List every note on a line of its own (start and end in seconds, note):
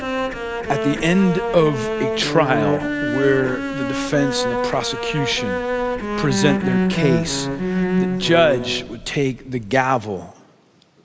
0.00 0.32 C4
0.32 0.64 A#3
0.64 0.96 A3
0.99 1.58 A#3
1.58 2.21 A3
2.22 2.80 D3
2.80 3.44 D4
3.49 4.12 C#4
4.12 4.73 B3
4.73 5.35 A#3
5.35 5.99 B3
6.00 6.29 G#3
6.29 6.60 G3
6.61 6.92 F#3
6.94 7.26 E3
7.26 7.58 C#3
7.58 8.21 F#3
8.21 8.84 B2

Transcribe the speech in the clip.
at the end of a trial where the defense and the prosecution present their case, the judge would take the gavel